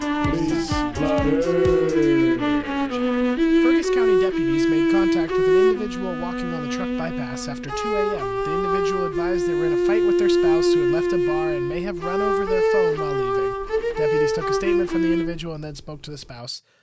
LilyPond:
\new Staff \with { instrumentName = "viola" } { \time 4/4 \tempo 4 = 125 d'4 e'8 d'8 cis'4 fis'4 | e'4 d'8 cis'8 b4 e'4 | fis'4 e'2 fis'4 | b1 |
gis'4 g'2 f'4~ | f'1~ | f'4 g'4 a'4 g'4~ | g'8 a'16 ais'16 a'4 g'8 f'8 e'4 | }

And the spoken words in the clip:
Police Blotter. Fergus County deputies made contact with an individual walking on the truck bypass after 2 a.m. The individual advised they were in a fight with their spouse who had left a bar and may have run over their phone while leaving. Deputies took a statement from the individual and then spoke to the spouse.